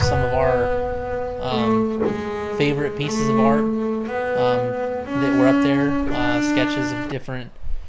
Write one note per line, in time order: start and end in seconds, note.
0.00 1.50 B3
1.50 2.01 A3
2.05 3.06 G#3
3.06 4.07 A3
4.07 5.06 B3
5.06 6.07 C#4
6.09 7.10 D4